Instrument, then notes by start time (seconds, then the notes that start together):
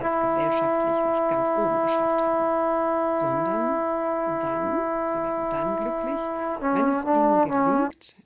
trombone
0.00 E4
6.60 C#4
7.04 D4
7.47 C#4